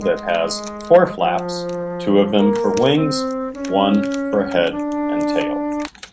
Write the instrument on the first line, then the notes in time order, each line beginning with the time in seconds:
bassoon
0.00 G#3
1.18 F3
2.36 A#3
2.95 C4
3.53 C#4
4.71 D4